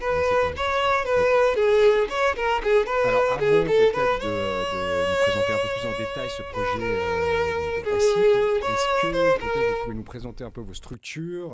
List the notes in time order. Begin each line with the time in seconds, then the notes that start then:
0.00 B4
0.56 C#5
1.05 B4
1.55 G#4
2.09 C#5
2.35 A#4
2.63 G#4
2.86 B4
3.39 G#4
3.67 A4
3.93 B4
4.20 C#5
6.53 B4
6.79 A#4
7.84 G#4
8.61 C#5
9.12 C5
9.40 A#4